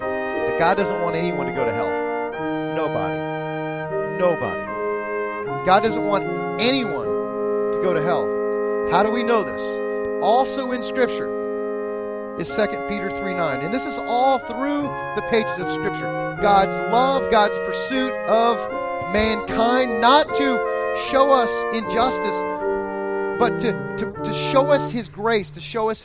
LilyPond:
<<
  \new Staff \with { instrumentName = "trumpet" } { \time 4/4 \tempo 4 = 77 dis''4 f''2 g''4~ | g''4 dis''4 c''4 f''4~ | f''4 dis''2.~ | dis''1 |
f''2~ f''8 fis''8 gis''4 | fis''4 f''4 dis''2 | f''4 dis''4 f''8 dis''8 d''4 | c''4 ais'2 a'4 | }
  \new Staff \with { instrumentName = "horn" } { \time 4/4 g'4 c''8 gis'8 ais'2~ | ais'2 gis'2~ | gis'1~ | gis'1~ |
gis'2. cis''8 c''8 | ais'8 c''8 cis''2 c''4~ | c''8 ais'8 a'8 ais'8 c''4 ais'4 | a'4 g'2 fis'4 | }
  \new Staff \with { instrumentName = "trombone" } { \time 4/4 dis'2 d'4 dis'4~ | dis'2. f'8 dis'8 | cis'4 c'2.~ | c'1 |
cis'2~ cis'8 dis'8 f'4 | fis'4 gis'4 ais'4 gis'8 fis'8 | f'4 fis'4 f'2 | d'2 g4 d'4 | }
  \new Staff \with { instrumentName = "tuba" } { \time 4/4 c'8 ais8 gis8 f8 ais4 dis4~ | dis4 g4 gis4 cis8 dis8 | f8 cis8 gis2.~ | gis1 |
cis'2. cis4 | dis4 f4 fis4 gis4 | cis'4 c'8 ais8 a4 ais4 | fis4 g4 e8 cis8 d4 | }
>>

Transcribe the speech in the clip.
that God doesn't want anyone to go to hell. Nobody. Nobody. God doesn't want anyone to go to hell. How do we know this? Also in Scripture is 2 Peter 3 9. And this is all through the pages of Scripture. God's love, God's pursuit of mankind, not to show us injustice, but to, to, to show us his grace, to show us